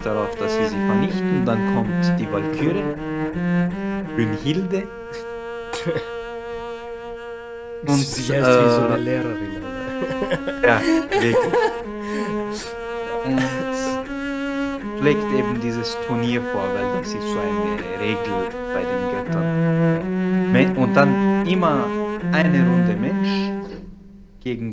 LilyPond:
\new Staff \with { instrumentName = "cello" } { \time 4/4 \tempo 4 = 81 ais8 a8 g8 fis8 g8 f8 dis8 d8 | dis8 f8 g8 dis8 ais2~ | ais2. dis'4~ | dis'4 c'4 cis'4 ais4 |
gis4 ais4 c'4 cis'4 | gis4 ais4 b4 gis4 | ais4 b4 e4 fis4 | g4 gis4 f4 g4 | }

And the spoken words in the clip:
darauf, dass sie sie vernichten. Dann kommt die Walküre, Brünnhilde. Und, Sie heißt wie so eine äh, Lehrerin, Alter. Ja, wirklich. Und schlägt eben dieses Turnier vor, weil das ist so eine Regel bei den Göttern. Ja. Und dann immer eine Runde Mensch gegen